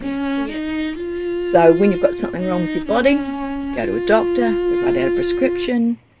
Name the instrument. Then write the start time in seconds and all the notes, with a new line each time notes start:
viola
0.01 C#4
0.48 D#4
0.95 F4
2.39 D#4
2.85 C#4
3.79 F4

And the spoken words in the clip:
there. Yeah. So when you've got something wrong with your body, you go to a doctor, they write out a prescription,